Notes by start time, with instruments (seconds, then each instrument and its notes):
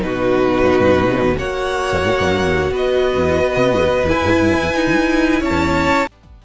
0.00 cello B2, viola D#4, violin F#4 B4
1.36 cello A#3, viola F#4, violin C#5 F#5
2.71 cello B3, violin B4 D#5
4.07 viola E4, cello E4, violin G#5
4.74 cello D#4
5.40 cello C#4, violin C#5 A5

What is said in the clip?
transmise hier, mais ça vaut quand même le coup de revenir dessus.